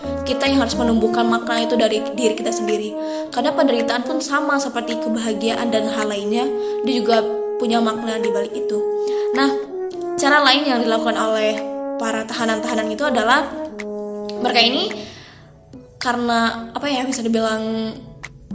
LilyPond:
\new Staff \with { instrumentName = "horn" } { \time 4/4 \tempo 4 = 127 cis'4. dis'8 f'4 dis'4 | cis'8 dis'8 f'4 dis'4 cis'4~ | cis'8 c'8 cis'4 dis'4 cis'4~ | cis'4 gis'2.~ |
gis'4 ais'4 gis'2~ | gis'8 fis'8 f'4 dis'2 | cis'2 dis'4. c'8 | cis'8 dis'8 gis2. | }